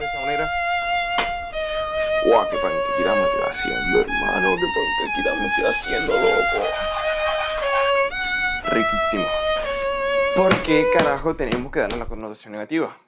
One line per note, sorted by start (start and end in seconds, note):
0.00 1.52 F5
1.52 2.52 D#5
2.52 3.53 C#5
3.53 4.04 F#5
4.07 4.57 G#5
4.57 5.06 A#5
5.06 5.82 G#5
5.83 6.08 F#5
6.10 6.61 F5
6.61 7.61 D#5
7.61 8.10 C#5
8.10 8.61 F#5
8.63 9.14 E5
9.15 9.64 D#5
9.64 10.65 C#5
10.66 11.17 B4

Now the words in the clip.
de esa manera. ¡Wow! ¡Qué panquequita me estoy haciendo, hermano! ¡Qué panquequita me estoy haciendo, loco! Riquísimo. ¿Por qué carajo tenemos que darle la connotación negativa?